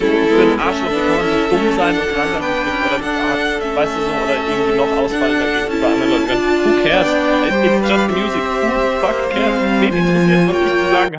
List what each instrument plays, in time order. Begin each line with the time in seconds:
0.00 cello A3, viola C#4, violin E4 A4
0.29 cello G#3, viola B3
0.58 cello A3, viola C#4, violin A4 E5
0.89 cello B3, viola D4
1.20 cello C#4, viola E4
1.49 cello A3, viola C#4
1.79 cello D4, viola D4, violin F#5
2.10 cello C#4
2.38 cello B3, violin B4 G5
2.69 cello C#4
2.99 cello D4, violin A4 F#5
3.60 cello A3, viola C#4, violin E5
5.09 viola D4, cello D4, violin F#5
5.67 cello C#4, viola E4, violin A5
6.28 cello D4, viola F4, violin D5
6.90 cello B3, viola D4, violin G5
7.48 cello G3, viola G4, violin C5
7.79 violin B4 F5
8.08 cello C4, violin C5 E5
9.01 cello A#3
9.29 cello G#3, viola C4, violin F5
9.60 cello G3
9.90 cello F3, viola F4, violin G#5
10.48 cello A#3, violin C#5 G5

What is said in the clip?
du für ein Arschloch, wie kann man so dumm sein und Drangsal gut finden? Oder ah, weißt du so, oder irgendwie noch ausfallender gegenüber anderen Leuten werden. Who cares? It's just music. Who the fuck cares? Wen interessiert was ich zu sagen